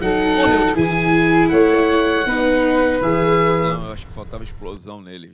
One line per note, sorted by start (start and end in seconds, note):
0.00 0.73 F#3
0.00 0.74 D#4
0.00 0.74 A4
0.00 0.76 F#5
0.73 1.48 E3
0.73 2.24 E4
0.73 1.49 G#4
0.73 1.48 G#5
1.48 2.25 A3
1.48 2.26 C#5
1.48 2.98 F#5
2.25 3.00 B3
2.25 3.01 D#4
2.25 3.76 B4
3.01 3.76 E3
3.01 3.77 G#4
3.01 3.77 E5